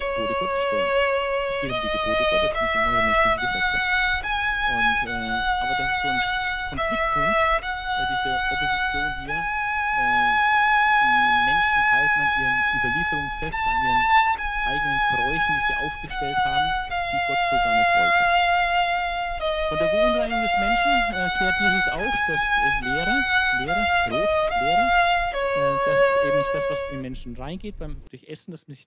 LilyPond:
\new Staff \with { instrumentName = "violin" } { \time 4/4 \tempo 4 = 71 cis''2 dis''4 e''4 | fis''4 gis''4 fis''2 | e''4 fis''2 gis''4~ | gis''1 |
a''4 gis''2 fis''4 | f''2. dis''4 | f''4 fis''4 gis''4 fis''4 | f''8 dis''8 f''4 cis''2 | }